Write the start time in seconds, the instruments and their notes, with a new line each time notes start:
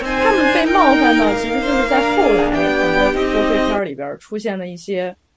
0.00 cello C4, viola D#4, violin C5 G#5
0.36 cello D4
0.64 cello D#4, violin A#4 G5
1.27 cello A#3, violin F5
1.61 violin C5
1.88 viola D4, violin A#4
2.20 violin G#4
2.54 cello B3, violin G4 G5
3.13 cello C4, viola D#4, violin D#5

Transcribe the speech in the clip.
他们被冒犯到，其实就是在后来很多剥削片里边出现的一些，